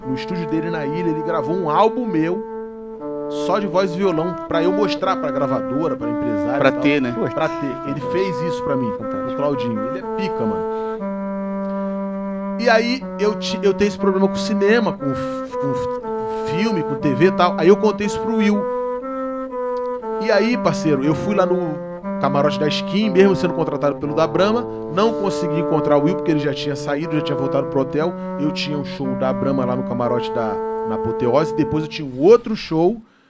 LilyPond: \new Staff \with { instrumentName = "bassoon" } { \time 4/4 \tempo 4 = 60 a2. d4 | e'8 d'8 c'4 d'4 e'4 | b4 c'8 b16 c'16 a4 g4~ | g4 fis4 g4 c'8 b8 |
a4 g4 a8 b8 c'8 b8 | a8 g8 f4 g4 c4 | a,4 d2 e4 | fis4 g4 a2 | }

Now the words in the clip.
No estúdio dele na ilha, ele gravou um álbum meu só de voz e violão pra eu mostrar pra gravadora, pra empresário Pra e tal. ter, né? Pô, Pra ter. Ele Fantástico. fez isso pra mim. Fantástico. O Claudinho. Ele é pica, mano. E aí eu, ti- eu tenho esse problema com cinema, com, com filme, com TV e tal. Aí eu contei isso pro Will. E aí, parceiro, eu fui lá no camarote da Skin, mesmo sendo contratado pelo da Brahma. Não consegui encontrar o Will, porque ele já tinha saído, já tinha voltado pro hotel. Eu tinha o show da Brahma lá no camarote da na Apoteose. Depois eu tinha um outro show.